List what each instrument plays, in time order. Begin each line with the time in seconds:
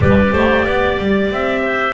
0.00 double bass G3, clarinet G4 B4, trumpet D5
0.32 double bass A3, clarinet C5
0.64 double bass B3, clarinet D5
0.98 double bass G3
1.30 double bass C4, trumpet E5
1.62 clarinet C5